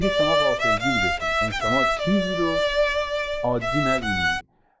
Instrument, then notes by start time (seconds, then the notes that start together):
violin
0.01 D5
0.59 E5
0.79 F5
1.20 E5
1.51 G5
1.60 E5
1.99 D5
3.61 E5
4.02 F#5